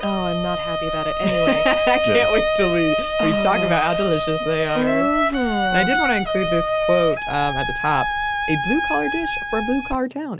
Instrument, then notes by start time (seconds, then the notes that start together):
violin
0.00 D#5
4.86 E5
5.33 F#5
6.25 D#5
7.16 G#5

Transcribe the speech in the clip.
Oh, I'm not happy about it. Anyway, I can't Yeah. wait till we, we talk about how delicious they are. And I did want to include this quote um, at the top a blue collar dish for a blue collar town.